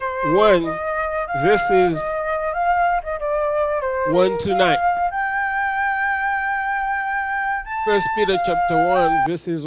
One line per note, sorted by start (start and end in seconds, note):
0.00 0.60 C5
0.63 1.27 D#5
1.27 1.91 F5
1.91 2.53 D#5
2.53 3.01 F5
3.03 3.19 D#5
3.19 3.81 D5
3.81 4.12 C5
4.12 4.44 A#4
4.48 5.11 F5
5.11 7.65 G5
7.65 8.28 A5
8.32 8.94 F5
8.94 9.26 G5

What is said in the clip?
one, verses one to nine. First Peter chapter one, verses